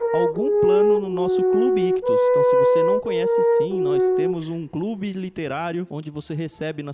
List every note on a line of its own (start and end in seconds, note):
0.00 0.34 A#4
0.35 1.02 G#4
1.03 2.02 F#4
2.02 3.03 B4
3.04 3.70 A#4
3.70 4.37 F#4